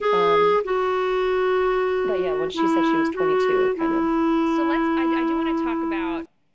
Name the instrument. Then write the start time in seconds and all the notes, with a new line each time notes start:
clarinet
0.00 G#4
0.63 F#4
2.54 E4
3.12 F#4
3.75 E4